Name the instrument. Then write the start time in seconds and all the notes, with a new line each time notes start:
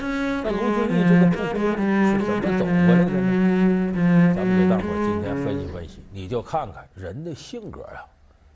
cello
0.00 C#4
0.47 G#3
0.89 F3
1.34 A#3
1.55 G#3
1.77 G3
2.20 G#3
2.44 F#3
2.64 F3
3.07 F#3
3.94 F3
4.35 F#3
4.81 G#3
5.24 C#3